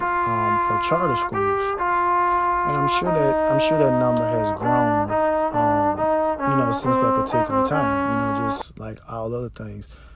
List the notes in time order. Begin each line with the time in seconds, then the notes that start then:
0.00 F4
1.33 G4
1.78 F4
3.04 D#4
4.63 D4
5.08 D#4
5.52 D4
5.96 D#4
6.38 C#4
6.84 C4
7.31 D#4
7.48 C4
7.71 C#4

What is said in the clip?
um, for charter schools, and I'm sure that I'm sure that number has grown um, you know, since that particular time. You know, just like all other things,